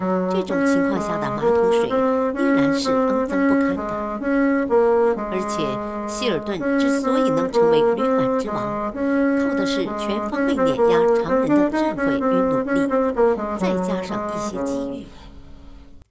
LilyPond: \new Staff \with { instrumentName = "bassoon" } { \time 4/4 \tempo 4 = 128 fis4 cis'4 gis4 ais4 | c'4 cis'4 c'4 cis'4 | gis4 cis'4 ais4 gis4~ | gis2 cis'4 c'4 |
ais4 c'4 gis4 cis'4~ | cis'4 gis4 cis'8 c'8 ais4 | c'8 d'8 dis'8 cis'8 c'4 cis'8 c'8 | ais8 gis8 fis4 gis4 cis4 | }